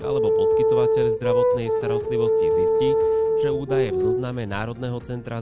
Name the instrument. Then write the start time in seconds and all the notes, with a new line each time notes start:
horn
0.00 A4
1.21 B4
1.65 A4
1.82 G#4
2.03 A4
3.67 G4
3.87 F#4